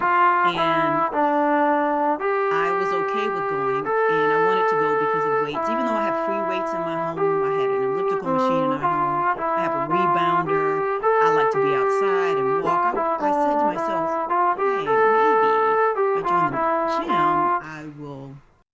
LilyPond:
\new Staff \with { instrumentName = "trombone" } { \time 4/4 \tempo 4 = 109 f'4 e'4 d'2 | g'2. a'4~ | a'2 e'2~ | e'4 g'2 c'4 |
f'4 e'4 f'4 g'4 | a'4 g'2 f'8 e'8 | d'4 e'4 f'8 g'8 a'4~ | a'4 g'8 f'8 e'4 f'4 | }